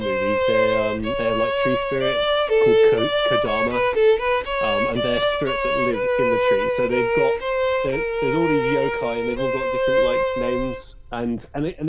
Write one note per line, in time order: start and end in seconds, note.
0.00 0.98 C5
1.03 2.00 C#5
2.00 2.49 D5
2.49 2.97 A4
2.97 3.45 D5
3.45 3.70 C#5
3.70 3.94 B4
3.94 4.18 A4
4.18 4.43 B4
4.45 4.94 C#5
4.95 5.44 D5
5.45 5.92 C#5
5.92 6.89 B4
6.89 7.38 A#4
7.40 7.89 C5
7.91 9.36 A#4
9.36 10.83 C5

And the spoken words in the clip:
movies, they um they have like tree spirits called ko- kodama, um, and they're spirits that live in the tree. So they've got there, there's all these yokai, and they've all got different like names, and and they, and